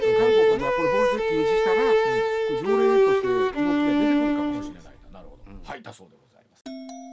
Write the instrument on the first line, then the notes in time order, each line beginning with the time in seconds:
violin
0.00 A4
0.59 B4
1.17 A4
2.64 G4
3.23 F#4
3.54 D4